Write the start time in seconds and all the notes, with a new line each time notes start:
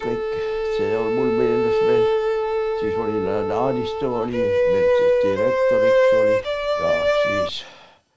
0.00 A4
4.32 B4
5.35 C5
6.44 D5